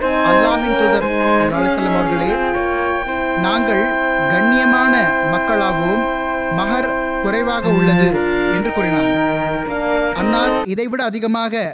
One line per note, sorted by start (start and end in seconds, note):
0.00 0.52 C4
0.00 0.62 D#4
0.00 0.51 C5
0.00 0.49 G#5
0.49 1.01 A#3
0.49 1.00 A#4
0.49 1.00 G5
0.62 1.01 C#4
1.00 1.50 G#3
1.00 1.52 D#4
1.00 1.50 C5
1.00 1.51 G#5
1.50 2.26 C#4
1.50 1.78 C#4
1.50 2.53 G#4
1.50 1.77 F5
1.77 2.03 D#4
1.77 2.03 E5
2.03 3.04 F4
2.03 2.27 F5
2.27 2.53 C4
2.27 7.61 G5
2.53 3.05 A#3
2.53 3.04 C#5
3.04 7.62 C4
3.04 7.62 E4
3.04 8.12 C5
7.62 8.12 F3
7.62 8.64 F4
7.62 8.12 A5
8.12 8.63 D4
8.12 10.41 A#4
8.12 8.63 F5
8.63 9.64 D#4
8.63 9.14 D#4
8.63 9.65 G5
9.14 9.65 D#3
9.64 10.16 A#3
9.64 10.15 D4
9.64 10.16 F5
10.15 10.65 C4
10.15 10.65 D#4
10.15 10.65 D#5
10.41 10.65 A4